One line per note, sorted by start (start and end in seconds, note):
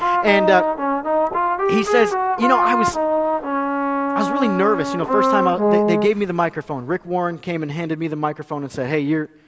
0.00 0.25 F4
0.25 0.77 D#4
0.77 1.04 C#4
1.04 1.31 D#4
1.33 1.58 F4
1.58 1.85 G4
1.86 2.11 G#4
2.11 2.38 F#4
2.41 2.93 F4
2.93 3.42 D#4
3.42 5.03 C#4
5.07 5.56 C4
5.56 6.10 G#3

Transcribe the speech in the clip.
And uh, he says, You know, I was. I was really nervous. You know, first time I, they, they gave me the microphone. Rick Warren came and handed me the microphone and said, Hey, you're,